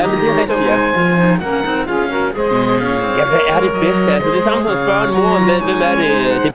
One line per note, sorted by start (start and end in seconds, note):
0.00 0.46 D#3
0.00 0.48 G4
0.00 0.23 D#5
0.00 0.49 A#5
0.24 0.46 C#5
0.46 0.93 G#3
0.46 0.94 D#4
0.46 1.39 C5
0.46 1.39 G#5
0.94 1.41 F3
0.94 1.16 F4
1.16 1.40 D#4
1.39 1.64 A#3
1.39 1.63 C#4
1.39 1.86 A#4
1.39 1.86 F#5
1.63 1.88 C4
1.63 1.85 D#4
1.85 2.35 C#4
1.85 2.08 F4
1.85 2.09 G#4
1.85 2.32 F5
2.09 2.31 F#4
2.09 2.33 A#4
2.31 2.80 G#3
2.31 3.24 G#4
2.31 2.82 C5
2.31 2.79 D#5
2.79 3.01 C#4
2.79 4.19 C#5
2.79 3.72 F5
3.01 3.24 C4
3.27 3.51 A#3
3.27 4.20 A#4
3.51 3.73 G#3
3.73 4.20 F#3
3.73 4.64 D#5
4.19 4.67 G#3
4.19 5.11 G#4
4.19 4.65 C5
4.64 5.13 C#3
4.64 6.05 C#5
4.64 5.11 F5
5.11 5.59 F#3
5.11 5.35 F#4
5.11 5.60 A#5
5.38 5.60 F4
5.59 6.51 G#3
5.59 5.80 D#4
5.59 6.29 G#5
5.80 6.03 C#4
6.05 6.51 D#4
6.05 6.51 C5
6.29 6.51 F#5